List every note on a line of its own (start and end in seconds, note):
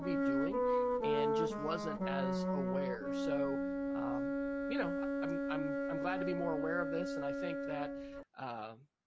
0.00 0.50 C#4
0.50 0.99 B3
0.99 1.49 A3
1.49 1.98 G#3
1.98 2.98 F#3
2.99 8.23 C#4